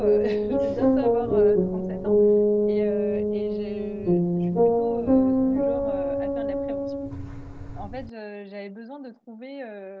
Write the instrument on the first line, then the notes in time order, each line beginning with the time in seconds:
tuba
0.00 G#3
0.50 C#4
0.80 C4
1.02 A#3
1.30 G#3
1.55 F#3
2.04 G#3
4.05 F3
4.55 A#3
5.06 C4
5.55 C#4